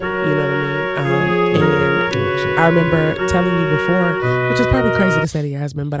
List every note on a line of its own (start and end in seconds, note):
0.00 1.03 F#3
0.00 1.04 F#4
0.00 1.04 A#4
0.00 4.20 C#5
1.03 2.08 F3
1.03 1.57 G#4
1.03 2.09 G#4
1.60 2.10 A#4
2.10 3.16 C#3
2.10 2.62 F#4
2.10 3.16 B4
2.65 3.14 F4
3.14 4.21 F#3
3.14 5.25 F#4
3.14 4.21 A#4
4.21 5.25 B2
4.21 4.74 B4
4.21 5.25 D#5
4.74 5.25 A#4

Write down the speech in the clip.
You know what I mean? Um Mhm. and That makes sense. I remember telling you before, which is probably crazy to say to your husband, but